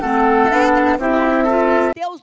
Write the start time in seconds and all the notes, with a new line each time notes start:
0.00 A3 C4 A4 F#5
0.50 B3 D4
0.97 C4 E4 G4 E5
1.44 F4 A4